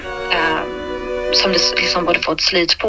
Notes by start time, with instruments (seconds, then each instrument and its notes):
0.00 cello A#3, viola F#4, violin C#5 F#5
0.56 cello B3, violin B4 D5